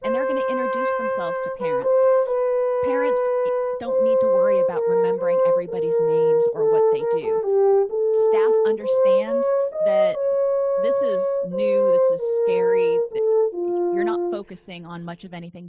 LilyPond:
\new Staff \with { instrumentName = "horn" } { \time 4/4 \tempo 4 = 133 c''2.~ c''8 b'8 | c''4 b'2.~ | b'8 c''2 ais'4 c''8~ | c''8 ais'2 a'4 ais'8 |
a'8 g'4 a'2 c''8~ | c''8 cis''4 dis''4 cis''4.~ | cis''4. c''4. ais'4~ | ais'4 a'4 f'2 | }